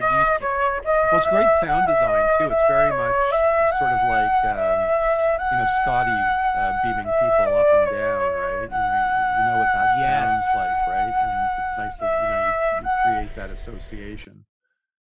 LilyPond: \new Staff \with { instrumentName = "flute" } { \time 4/4 \tempo 4 = 145 dis''4 cis''4 dis''4 e''4 | fis''8 e''8 dis''4 e''4 cis''4 | e''4 fis''2 e''4~ | e''4 fis''2.~ |
fis''4 e''4 d''4 cis''4~ | cis''4 fis''2.~ | fis''1~ | fis''4 e''2 fis''4 | }